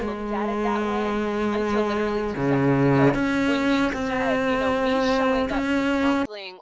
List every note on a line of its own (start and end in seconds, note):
0.00 2.34 G#3
2.36 3.14 C#3
3.14 3.92 C#4
3.92 5.48 C4
5.49 6.26 C#4